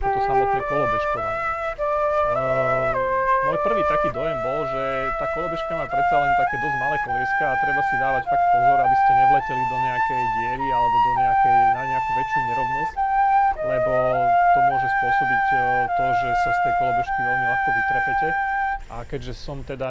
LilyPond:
\new Staff \with { instrumentName = "flute" } { \time 4/4 \tempo 4 = 102 g'4 d''4 e''4 d''4 | e''4 c''4 d''4 e''4~ | e''2 f''4 gis''4 | g''2 f''4 g''4 |
a''2 ais''4 g''4 | a''2 g''4 dis''4 | f''4 g''2 f''4~ | f''4 g''2. | }